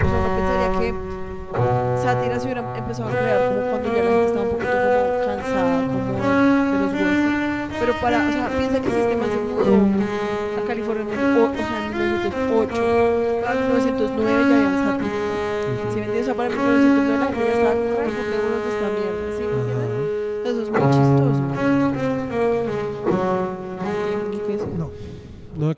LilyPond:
\new Staff \with { instrumentName = "double bass" } { \time 4/4 \tempo 4 = 78 fis2 b,2 | b4 ais4 b4 c'4 | cis'4 d'4 dis'8 d'8 c'8 ais8 | gis8 g8 gis4. cis'8 dis'8 f'8 |
c'8 ais4 c'4 cis'4 gis8~ | gis4. cis'4 ais4 gis8~ | gis2. cis4 | cis'8 c'8 ais8 gis8 fis4 gis4 | }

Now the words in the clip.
o sea, uno pensaría que sátiras se hubieran empezado a crear como cuando ya la gente estaba un poquito como cansada como Ajá. del- de los western. Pero para, o sea, piensa que si este man se mudó a California en el, o, o sea, en 1908, para 1909 ya habían sátiras. ¿Sí me entiendes? O sea, para 1909 la gente ya estaba como, ray, pornémonos de esta mierda. ¿Sí me entiendes? O sea, eso es muy chistoso. ¿Tienes algo que decir? No, no,